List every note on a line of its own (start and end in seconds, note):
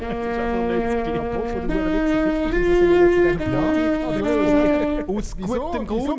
0.00 1.69 A#3
1.69 2.52 D#4
2.52 3.36 F4
3.38 4.22 D#4
4.22 5.07 D4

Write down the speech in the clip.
Es ist einfach nicht das Gleiche. Apropos, du Hurenwichser, fick dich, wieso sind wir nicht zu dieser Ja, Party ich eingeladen? wollte gewesen? sagen. Aus Wieso? gutem Wieso Grund.